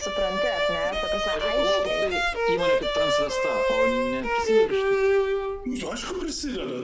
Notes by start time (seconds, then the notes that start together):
0.00 D5
0.92 D#5
1.40 D5
1.85 D#5
2.11 F5
2.34 A#4
2.58 C5
2.82 D5
3.28 C5
4.23 A#4
4.46 A4
4.69 G4